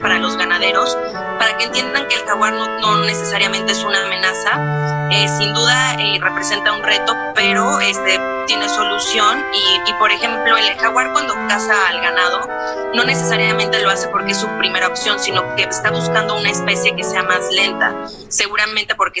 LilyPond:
<<
  \new Staff \with { instrumentName = "clarinet" } { \time 4/4 \tempo 4 = 106 a'4 e''4 d''2 | cis''4 b'4 cis''2 | fis''2. a''4 | g''4 f''4 e''4 f''4 |
g''4 a''4 g''4 e''4 | fis''8 g''16 a''16 g''4 fis''8 e''4.~ | e''4 g''4 fis''2 | e''4 cis''4 d''4 cis''4 | }
  \new Staff \with { instrumentName = "trumpet" } { \time 4/4 e'2 a'4 b'4 | a'4 gis'4 a'2~ | a'2. d''4~ | d''4 b'4 c''4 b'4 |
c''2 d''4 c''4~ | c''4 b'4 a'8 g'4.~ | g'8 a'8 b'2~ b'8 a'8 | gis'2 fis'4 e'4 | }
  \new Staff \with { instrumentName = "trombone" } { \time 4/4 cis'4 b4 fis'4 e'4~ | e'1 | d'2. f'4 | d'4 g'2 f'4 |
g'4 f'4 d'4 g'4 | a'4 e'4 dis'4 b4~ | b4 e'4. cis'8 dis'4 | b4 cis'8 b8 a8 b8 cis'4 | }
  \new Staff \with { instrumentName = "double bass" } { \time 4/4 a4 gis4 fis4 gis4 | a4 e4 a2 | d2. d'4 | b4 g4 c'4 d'4 |
e'4 f'4 b4 c'4 | a4 b2 e4~ | e8 fis8 g8 a8 b4 b,4 | e4 f4 fis8 gis8 a8 gis8 | }
>>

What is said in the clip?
para los ganaderos, para que entiendan que el jaguar no, no necesariamente es una amenaza. Eh, sin duda eh, representa un reto, pero este, tiene solución y, y, por ejemplo, el jaguar cuando caza al ganado no necesariamente lo hace porque es su primera opción, sino que está buscando una especie que sea más lenta, seguramente porque